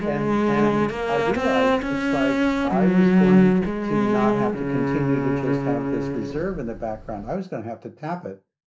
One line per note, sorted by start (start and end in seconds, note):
0.00 0.89 G#3
0.89 1.35 A#3
1.35 1.81 C4
1.81 2.71 C#4
2.71 3.62 F#3
3.65 4.53 G#3
4.53 6.35 C#3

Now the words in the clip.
And and I realized it's like I was going to not have to continue to just have this reserve in the background. I was going to have to tap it